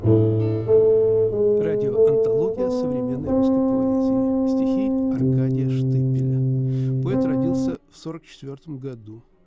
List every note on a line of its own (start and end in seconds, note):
0.03 0.66 A2
0.66 1.31 A3
1.31 1.93 G#3
1.93 2.56 A3
2.56 3.21 B3
3.26 5.18 C4
5.18 7.10 C3
7.10 7.75 C4